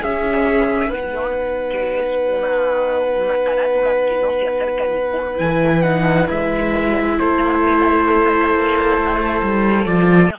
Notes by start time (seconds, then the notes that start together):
0.00 C#4 G#4 E5
0.88 B3 D#4 B4 F#5
5.37 E3 E4 G#5
5.81 D#4 F#5
6.26 G#3 E4 E5
7.19 A3 A4 C5
8.54 A#3
8.97 A3
9.42 G3
9.85 F3 F4 D5